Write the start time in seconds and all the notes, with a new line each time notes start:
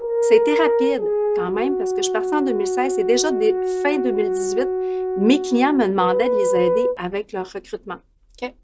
0.00 A#4
0.98 G#4
1.45 F#4
5.96 B4